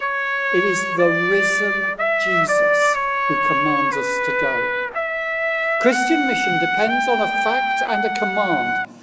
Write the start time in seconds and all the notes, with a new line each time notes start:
0.00 C#5
0.97 D5
1.98 E5
2.48 D5
2.94 C#5
3.91 B4
4.94 E5
5.91 F#5
6.89 G5
7.88 F#5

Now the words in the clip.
it is the risen Jesus who commands us to go. Christian mission depends on a fact and a command.